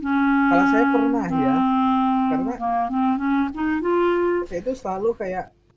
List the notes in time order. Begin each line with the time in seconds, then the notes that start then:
0.00 C#4
1.26 C4
2.57 A#3
2.89 C4
3.17 C#4
3.54 D#4
3.81 F4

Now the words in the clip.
Kalau saya pernah ya, karena saya itu selalu kayak